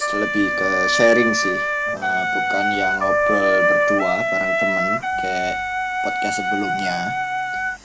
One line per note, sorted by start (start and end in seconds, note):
0.00 1.99 D5
2.00 3.00 F#5
3.00 4.00 D5
4.00 5.00 E5
5.02 7.77 F#5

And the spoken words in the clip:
lebih ke sharing sih, uh, bukan yang ngobrol berdua bareng temen kayak podcast sebelumnya.